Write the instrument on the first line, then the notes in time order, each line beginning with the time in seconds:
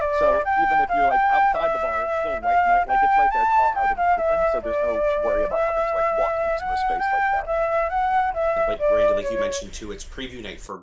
flute
0.00 D5
0.44 G5
0.88 F5
1.10 G5
1.53 E5
2.41 F5
2.88 G5
3.30 A5
3.74 G5
3.96 F5
4.17 E5
4.62 D5
5.49 E5
6.59 F#5
6.98 G5
7.46 E5
7.89 F#5
8.33 E5
8.79 D5
9.21 C#5